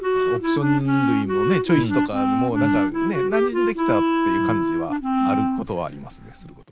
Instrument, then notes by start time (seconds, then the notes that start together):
clarinet
0.00 F#4
0.40 E4
0.59 D4
0.84 C#4
1.25 F#4
1.64 E4
1.86 D4
2.11 C4
2.51 D4
2.91 E4
3.11 F#4
3.30 G4
3.51 F4
3.75 E4
4.87 D4
5.00 C4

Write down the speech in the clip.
オプション類もねチョイスとかもなんかね、馴染んできたっていう感じはあることはありますねすること。